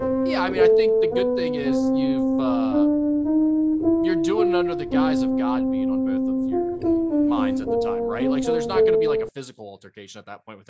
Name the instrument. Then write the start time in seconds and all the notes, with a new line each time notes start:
tuba
0.00 C4
0.56 A3
1.11 B3
1.64 C4
2.71 D4
3.24 D#4
3.83 E4
4.35 F4
4.91 C4
6.52 F4
6.83 E4
7.09 D4
7.36 C4
7.66 A#3
8.19 C4
8.44 A#3
8.72 A3